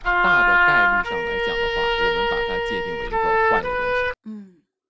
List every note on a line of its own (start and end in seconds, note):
0.04 1.03 F4
1.03 3.10 A#4
3.11 3.63 A4
3.63 4.14 B4